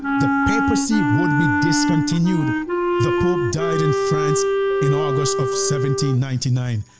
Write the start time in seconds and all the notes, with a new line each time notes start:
0.00 C#4
0.87 D4
2.21 D#4
2.66 F4
3.56 G4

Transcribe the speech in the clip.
the papacy would be discontinued. The Pope died in France in August of 1799.